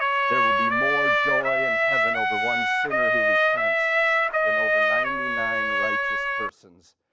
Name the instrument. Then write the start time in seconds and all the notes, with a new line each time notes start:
trumpet
0.00 C#5
0.70 D5
1.44 E5
2.14 F#5
2.90 D#5
3.57 E5
4.32 D#5
5.04 C#5